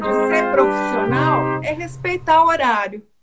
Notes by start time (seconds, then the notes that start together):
0.00 G#3 C4 D#4 C5
0.29 F4
0.52 G3 D4 G4 B4
1.07 C3 D#4 C5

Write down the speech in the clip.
de ser profissional é respeitar o horário.